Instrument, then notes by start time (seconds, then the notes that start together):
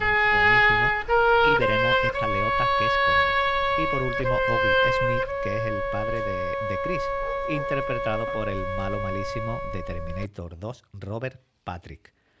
oboe
0.00 G#4
1.08 A#4
1.60 C5
2.13 C#5
4.23 C5
5.26 C#5